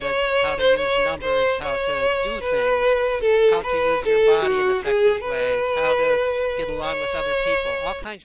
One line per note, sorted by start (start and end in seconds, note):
0.00 0.58 C#5
0.58 0.76 C5
0.76 1.16 C#5
1.21 1.61 C5
1.62 2.41 C#5
2.41 3.20 B4
3.20 3.61 A4
3.63 4.03 B4
4.04 4.42 A4
4.42 4.82 F#4
4.84 5.21 G#4
5.21 6.82 B4
6.82 8.03 C#5